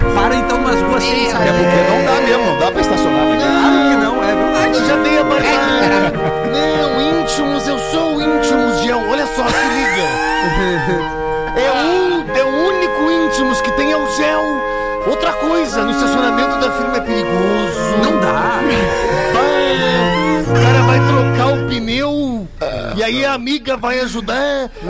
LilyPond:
<<
  \new Staff \with { instrumentName = "clarinet" } { \time 4/4 \tempo 4 = 88 ais'2 c''4 cis''4 | dis''4 f''4 dis''4 f''4~ | f''4 dis''2. | f''4 g''2.~ |
g''2 gis''2~ | gis''2 dis''4 f''4~ | f''4 cis''4 dis''4 cis''4 | c''2 ais'2 | }
  \new Staff \with { instrumentName = "saxophone" } { \time 4/4 f'4 ais'4 a'4 ais'4 | gis'2 g'4 c''4 | ais'4 g'2. | ais'1~ |
ais'2 c''2~ | c''2. cis''4~ | cis''4 f'4 c''4 ais'4~ | ais'4 a'4 f'2 | }
  \new Staff \with { instrumentName = "cello" } { \time 4/4 cis'2 f'2 | dis'4 cis'4 dis'2 | d'4 ais2. | d'4 dis'2.~ |
dis'1~ | dis'2 gis'2~ | gis'4 ais'4 f'2 | fis'4 f'8 dis'8 cis'2 | }
  \new Staff \with { instrumentName = "double bass" } { \time 4/4 ais4 fis4 f4 ais4 | c'4 cis'4 c'4 gis4 | ais4 dis2. | ais4 dis'2. |
dis2 gis2~ | gis2. cis'4~ | cis'8 c'8 ais4 a4 ais4 | dis4 f4 ais,2 | }
>>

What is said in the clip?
Para então numas ruas sem Meu. sair. É porque não dá mesmo, não dá pra estacionar na guia. Claro que não, é verdade. Eu já dei a barbada. caralho. Não, íntimos, eu sou íntimos, Gel. Olha só, se liga. É, um, é o único íntimos que tem é o gel. Outra coisa, no estacionamento da firma é perigoso. Não dá. Bah, cara vai trocar o pneu e aí a amiga vai ajudar